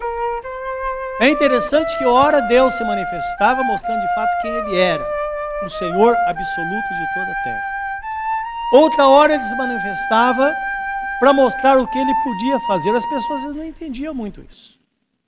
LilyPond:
\new Staff \with { instrumentName = "flute" } { \time 4/4 \tempo 4 = 142 ais'4 c''2 d''4 | e''4 f''2. | g''4 f''4. dis''8 d''4~ | d''4. dis''8 f''4 g''4~ |
g''2. a''4 | ais''2 g''2~ | g''1 | a''4 ais''2. | }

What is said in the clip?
É interessante que, ora, Deus se manifestava mostrando de fato quem Ele era, o Senhor absoluto de toda a terra. Outra hora ele se manifestava para mostrar o que ele podia fazer. As pessoas não entendiam muito isso.